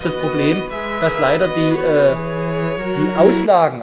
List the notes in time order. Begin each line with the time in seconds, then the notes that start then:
0.00 B3 F#4 B4 D#5
0.70 G#3 G#4 E5
1.04 A#3
1.38 B3 F#4 D#5
1.73 C#5
2.08 E3 G#4
2.77 F#3 F#4 A#4
3.15 E4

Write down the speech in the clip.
das Problem, dass leider die, äh, die Auslagen,